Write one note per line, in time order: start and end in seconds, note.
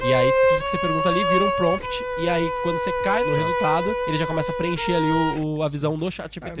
0.00 0.60 C5
0.60 1.80 C#5
1.81 4.76 B4
4.76 5.36 A#4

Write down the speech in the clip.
E aí, tudo que você pergunta ali vira um prompt. E aí, quando você cai no resultado, ele já começa a preencher ali o, o- a visão do chat Ah, GPT.